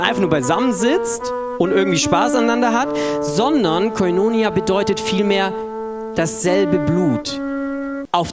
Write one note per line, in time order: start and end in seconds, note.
0.02 0.40 B2
0.40 0.78 B3
0.78 1.18 A#3
1.18 1.59 B3
1.62 2.00 C#4
2.00 2.81 D4
2.81 3.61 D3
3.61 6.43 A3
6.44 7.24 D4
7.25 8.05 C#4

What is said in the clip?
einfach nur beisammen sitzt und irgendwie Spaß aneinander hat, sondern Koinonia bedeutet vielmehr dasselbe Blut, auf